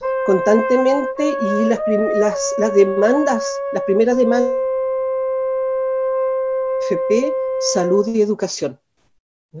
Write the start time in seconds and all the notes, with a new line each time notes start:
0.01 C5
1.16 C#5
1.76 D#5
2.32 C#5
4.08 C5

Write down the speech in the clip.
constantemente y las, las, las demandas, las primeras demandas FP, salud y educación.